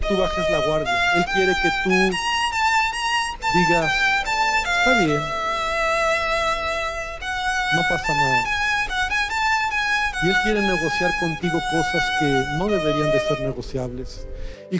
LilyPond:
\new Staff \with { instrumentName = "violin" } { \time 4/4 \tempo 4 = 142 dis''2 f''4 g''4~ | g''8 gis''8 ais''4 a''4 ais''4 | a''4 g''4 a''4 f''4 | e''1~ |
e''4 fis''2 a''4 | gis''4 fis''8 gis''8 a''4 gis''4 | fis''4 gis''2 fis''4~ | fis''2 dis''2 | }